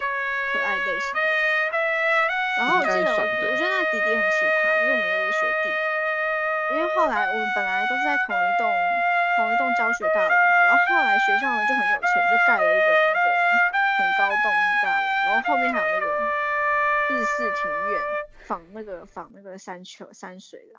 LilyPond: \new Staff \with { instrumentName = "trumpet" } { \time 4/4 \tempo 4 = 105 cis''2 dis''4 e''4 | fis''4 dis''2.~ | dis''1~ | dis''8 fis''2 f''4.~ |
f''4. dis''8 f''4 g''4 | gis''4 f''4 dis''4 f''4 | g''4 gis''4 g''4 f''8 dis''8 | d''1 | }